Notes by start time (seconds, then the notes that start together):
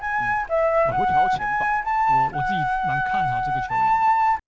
0.00 G#5
0.49 E5
0.91 F#5
1.38 G#5
1.84 A5
2.32 F#5
3.68 A5